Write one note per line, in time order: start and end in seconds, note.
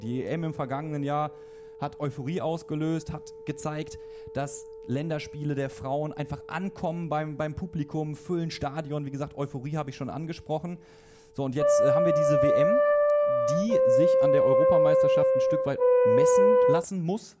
0.00 11.58 A4
11.58 13.69 D5
13.69 15.77 C5
15.77 16.82 B4